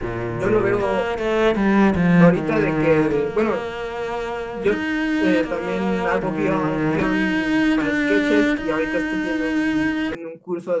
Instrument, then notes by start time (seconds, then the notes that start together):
cello
0.01 A#2
0.80 A#3
1.18 A3
1.55 G3
1.95 F3
2.34 D#3
3.11 A#3
4.69 D#4
5.44 A#3
6.21 D#3
7.01 D#4
7.80 D4
8.57 D#4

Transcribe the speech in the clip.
yo lo veo ahorita de que, bueno, yo eh, también hago guion, guion para sketches y ahorita estoy en un, en un curso